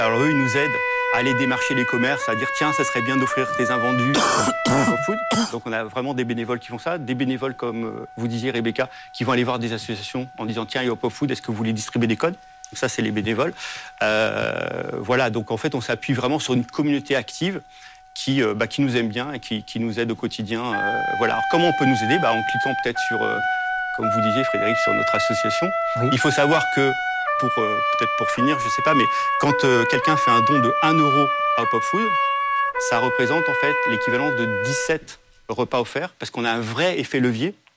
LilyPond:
\new Staff \with { instrumentName = "trumpet" } { \time 4/4 \tempo 4 = 55 b'2 cis''4 d''4 | e''4 fis''2.~ | fis''1~ | fis''1~ |
fis''2. g''4~ | g''4 fis''4 e''2 | fis''4 d''4 cis''4 b'8 cis''8 | d''4 cis''4 b'2 | }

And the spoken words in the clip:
Alors, eux, ils nous aident à aller démarcher les commerces, à dire tiens, ça serait bien d'offrir tes invendus food. Donc, on a vraiment des bénévoles qui font ça. Des bénévoles, comme euh, vous disiez, Rebecca, qui vont aller voir des associations en disant tiens, Hop Food, est-ce que vous voulez distribuer des codes? Donc, ça, c'est les bénévoles. Euh, voilà. Donc, en fait, on s'appuie vraiment sur une communauté active qui, euh, bah, qui nous aime bien et qui, qui nous aide au quotidien. euh, voilà. Alors, comment on peut nous aider? Bah, En cliquant peut-être sur, euh, comme vous disiez, Frédéric, sur notre association. Oui. Il faut savoir que, pour euh, peut-être pour finir, je ne sais pas, mais quand euh, quelqu'un fait un don de 1 euro à Hop Hop Food, ça représente en fait l'équivalent de 17 repas offerts parce qu'on a un vrai effet levier,